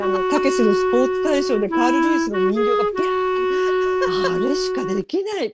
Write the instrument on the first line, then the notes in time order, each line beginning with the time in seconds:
clarinet
0.00 F#4
1.68 E4
2.30 F#4
2.53 G#4
2.92 F#4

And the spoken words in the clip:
あの、たけしのスポーツ大賞でカール・ルイスの人形がビャーンあれしかできない。